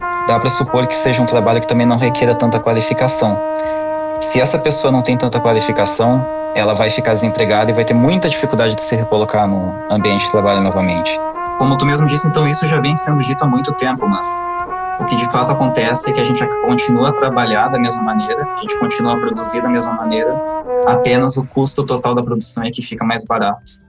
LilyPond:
\new Staff \with { instrumentName = "trombone" } { \time 4/4 \tempo 4 = 90 f'4 dis'2 d'4 | dis'1 | d'4 dis'2.~ | dis'2. f'4 |
dis'4 f'4 fis'2~ | fis'4 f'4 fis'8 f'8 dis'4 | gis'2 fis'2 | gis'4 e'4 dis'4 b4 | }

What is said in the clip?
dá para supor que seja um trabalho que também não requeira tanta qualificação. Se essa pessoa não tem tanta qualificação, ela vai ficar desempregada e vai ter muita dificuldade de se recolocar no ambiente de trabalho novamente. Como tu mesmo disse, então isso já vem sendo dito há muito tempo, mas O que de fato acontece é que a gente continua a trabalhar da mesma maneira, a gente continua a produzir da mesma maneira, apenas o custo total da produção é que fica mais barato,